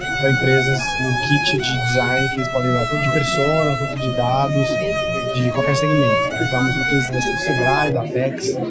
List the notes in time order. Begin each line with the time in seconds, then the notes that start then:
0.00 F#5
0.79 G#5
1.59 F#5
2.37 E5
3.97 D#5
5.54 C#5
6.30 F#5
7.12 G#5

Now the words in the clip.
para empresas no kit de design que eles podem usar tanto de persona quanto de dados de qualquer segmento. Estamos no case do Sebrae, da Apex.